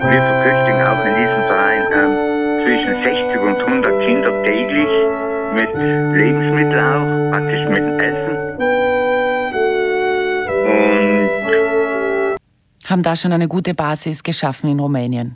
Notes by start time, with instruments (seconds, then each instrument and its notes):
0.00 tuba C3, trombone E4, horn C5, trumpet G5
0.92 tuba C#4, horn A4
1.90 trombone D4, tuba D4, trumpet F#5
2.84 tuba B3, horn B4
3.82 tuba G3, trumpet E5
4.75 tuba A3, trombone C#4, horn A4
5.69 tuba D3, trombone D4, trumpet F#5
7.63 tuba D4
8.09 tuba C#4
8.57 tuba B3, horn B4, trumpet G5
9.51 tuba A3, horn F#4, trumpet F#5
10.45 tuba G3, horn B4, trumpet E5
11.40 tuba A3, trombone C#4, horn A4
11.90 horn G4